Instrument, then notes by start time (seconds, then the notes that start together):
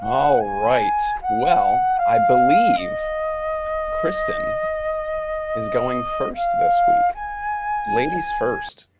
flute
0.00 F#5
0.40 G#5
1.21 F#5
1.98 F5
2.77 D#5
6.33 F5
7.14 G#5